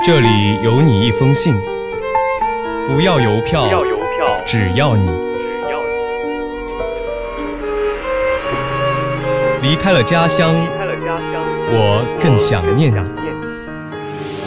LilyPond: \new Staff \with { instrumentName = "violin" } { \time 4/4 \tempo 4 = 150 f'4 ais'2.~ | ais'4 c''4 ais'2~ | ais'4 fis'4 b'4 ais'4~ | ais'1~ |
ais'2. gis'4 | c''4 cis''2 c''4 | cis''2.~ cis''8 b'8 | ais'2~ ais'8 gis'4 g'8 | }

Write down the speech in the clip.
这里有你一封信，不要邮票，不要邮票，只要你只要你离开了家乡，离开了家乡，我更想念你。我更想念你。